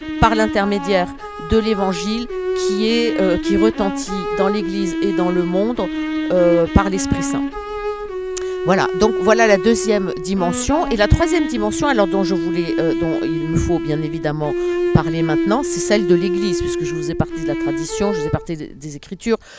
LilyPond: \new Staff \with { instrumentName = "viola" } { \time 4/4 \tempo 4 = 104 dis'4 cis'4 gis'2 | fis'4 dis'4 e'8 cis'8 gis'4 | e'2 dis'4 e'8 dis'8 | cis'4 gis'4 fis'2~ |
fis'2 b8 cis'8 dis'4 | e'1~ | e'4 f'4 e'4 f'4~ | f'2 e'4 a'4 | }